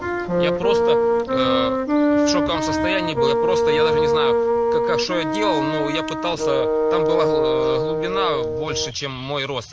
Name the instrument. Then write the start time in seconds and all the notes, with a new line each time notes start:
bassoon
0.00 F4
0.27 F3
0.61 A#3
1.26 C4
1.86 D4
2.52 D#4
3.15 A#3
5.07 D#4
6.37 D#3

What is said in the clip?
Я просто э, в шоковом состоянии был. Я просто, я даже не знаю, как, как что я делал, но я пытался. Там была э, глубина больше, чем мой рост.